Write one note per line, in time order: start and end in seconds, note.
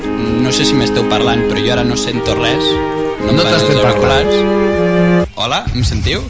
0.00 2.12 G#2
0.00 2.10 C4
0.00 2.11 D#4
0.00 2.11 G#4
2.10 3.18 D#3
2.10 4.20 D#4
2.10 3.17 G4
2.10 3.18 A#4
3.17 4.22 G#3
3.17 5.24 G#4
3.17 4.23 C5
4.22 4.75 G3
4.22 5.24 F4
4.22 5.24 D5
4.76 5.24 F3